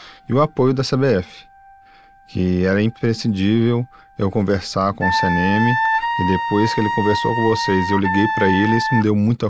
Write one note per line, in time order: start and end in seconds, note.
0.00 5.00 G5
5.00 6.00 A5
6.00 8.00 A#5
8.03 9.03 A5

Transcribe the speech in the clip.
e o apoio da CBF, que era imprescindível eu conversar com o CNM e depois que ele conversou com vocês, eu liguei para ele, isso me deu muita